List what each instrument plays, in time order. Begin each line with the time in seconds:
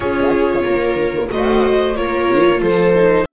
0.00 double bass C#4, viola F4 G#4, violin C#5
0.63 double bass A#3, viola A#4
1.29 double bass A3, viola F#4 C5, violin D#5
1.95 double bass A#3, viola F4 A#4, violin C#5
2.60 double bass F3, viola A4, violin C5
2.95 viola D#4